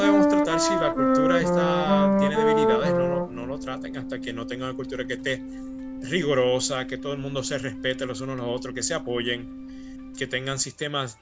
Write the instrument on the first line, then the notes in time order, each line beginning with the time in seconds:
bassoon
0.00 D4
0.48 E4
0.94 C4
1.41 F3
1.85 G3
2.32 A3
2.82 F3
3.25 C4